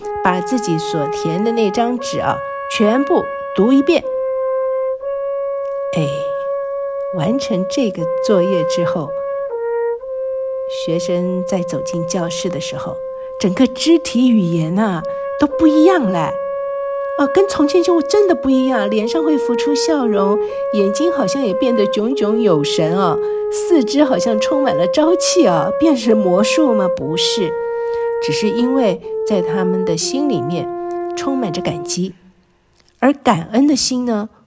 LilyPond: \new Staff \with { instrumentName = "horn" } { \time 4/4 \tempo 4 = 60 gis'2 cis''2 | c''4 cis''2. | c''4 cis''8 ais'8 c''2~ | c''2. cis''8 c''8 |
cis''2~ cis''8 c''8 ais'4 | gis'8 cis''4 c''8 gis'2 | c''4 cis''4 c''4 ais'4~ | ais'4 a'4 f'2 | }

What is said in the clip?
把自己所填的那张纸啊，全部读一遍。哎，完成这个作业之后，学生在走进教室的时候，整个肢体语言呐都不一样了，啊，跟从前就真的不一样，脸上会浮出笑容，眼睛好像也变得炯炯有神哦，四肢好像充满了朝气啊，变成魔术吗？不是，只是因为在他们的心里面充满着感激，而感恩的心呢，